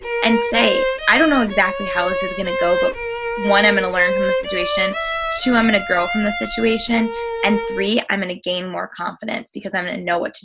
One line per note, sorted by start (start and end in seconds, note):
0.03 0.52 A#4
0.52 0.98 C5
0.98 1.47 D#5
1.49 2.43 C#5
2.43 2.93 C5
2.93 3.91 A#4
3.93 4.43 C5
4.44 4.93 D5
4.93 5.40 E5
5.40 6.87 F5
6.90 7.87 A#4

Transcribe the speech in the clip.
and say, I don't know exactly how this is going to go, but one, I'm going to learn from the situation two i'm going to grow from the situation and three i'm going to gain more confidence because i'm going to know what to